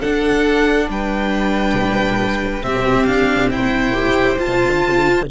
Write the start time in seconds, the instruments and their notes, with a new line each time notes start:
0.00 viola D4, cello D4, violin A4 F#5
0.89 cello G3, violin B4 G5
2.62 cello C4, viola C4, violin G4 E5
3.05 cello D4, violin F5
3.50 cello E4, violin C5 G5
3.93 viola G4
4.38 cello F4, viola F4, violin A5